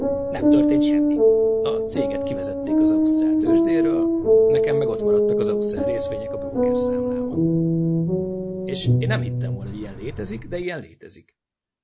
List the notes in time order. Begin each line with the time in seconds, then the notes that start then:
0.00 C#4
0.41 D4
1.16 A3
1.94 C#4
2.67 D#4
3.46 E4
4.24 A3
4.99 G#3
5.77 C#4
6.55 B3
7.33 E3
8.07 F#3
8.86 B2